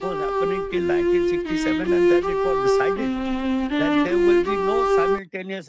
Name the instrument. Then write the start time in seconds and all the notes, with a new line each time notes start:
viola
0.00 G4
0.71 F4
1.45 D#4
1.86 F4
2.22 G4
2.96 C4
3.70 D4
4.09 F4
4.44 G4